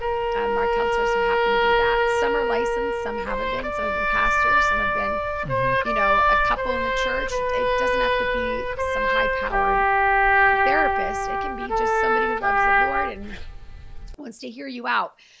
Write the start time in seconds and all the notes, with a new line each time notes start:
0.00 A#4
3.27 C5
3.63 D5
5.48 C5
5.85 D5
6.57 C5
7.30 B4
8.77 C5
9.50 G4
11.69 A4
12.41 G4